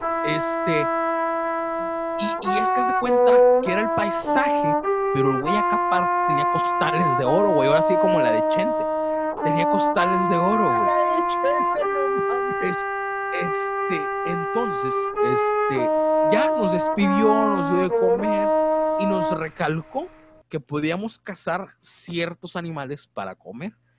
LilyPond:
\new Staff \with { instrumentName = "trombone" } { \time 4/4 \tempo 4 = 99 e'1 | fis'4 b4 e'4 d'4 | g'4 f'2. | dis'2.~ dis'8 d'8~ |
d'8 f'2. g'8~ | g'1~ | g'4 gis'4 dis'2 | cis'4. ais8 dis'2 | }